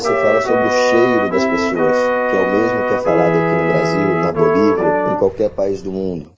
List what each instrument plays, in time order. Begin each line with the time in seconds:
0.00 tuba A#3, trombone G4, horn C#5, trumpet E5
0.44 tuba B3, trombone F#4, horn B4, trumpet D#5
1.29 tuba C4, trombone E4, horn G4, trumpet E5
1.54 horn A4
1.73 tuba B3, trombone F#4, horn B4, trumpet D#5
3.04 tuba E3, trombone G#4, trumpet E5
4.32 tuba A3, trombone E4, horn A4, trumpet C#5
4.75 tuba F#3, trumpet D5
4.82 trombone D4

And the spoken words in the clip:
se fala sobre o cheiro das pessoas, que é o mesmo que é falado aqui no Brasil, na Bolívia, em qualquer país do mundo.